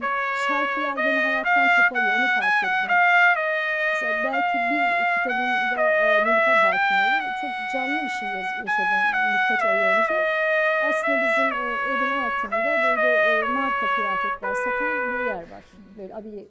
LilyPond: \new Staff \with { instrumentName = "trumpet" } { \time 4/4 \tempo 4 = 125 cis''2 dis''4 f''4 | fis''4 gis''8 fis''8 f''4 dis''4~ | dis''4 f''2 fis''4 | dis''4 e''4 g''4 fis''4~ |
fis''2 gis''4 fis''4 | e''4 dis''2 e''4 | cis''2 e''4 dis''4 | cis''2 b'2 | }